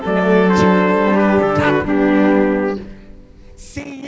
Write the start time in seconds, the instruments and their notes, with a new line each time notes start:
0.00 cello F#3, horn A3, violin A4, trumpet D5
0.47 horn D4, trumpet C5
0.94 cello G3
1.14 violin G4, trumpet B4
1.41 cello D3, trumpet A4
1.63 violin F#4, trumpet B4
1.84 cello G3, horn B3, violin D4, trumpet G4